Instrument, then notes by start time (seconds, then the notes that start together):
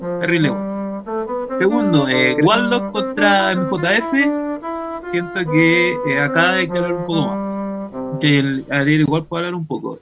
bassoon
0.00 F3
0.40 G3
1.05 A3
1.26 B3
1.48 C4
1.68 D4
2.09 D3
2.50 G3
2.94 C4
3.15 D4
3.36 E4
3.53 C4
3.76 F4
3.98 E4
4.18 D4
4.61 E4
5.02 F4
5.45 B3
6.25 C4
6.68 F3
7.10 G3
7.91 C3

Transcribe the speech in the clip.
terrible igual. Segundo, eh, Warlock contra MJF. Siento que eh, acá hay que hablar un poco más. Que el Ariel igual puede hablar un poco.